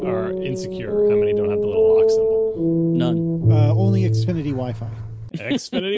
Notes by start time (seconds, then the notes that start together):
0.00 F#3
0.86 G#3
1.71 A3
2.55 E3
3.42 A2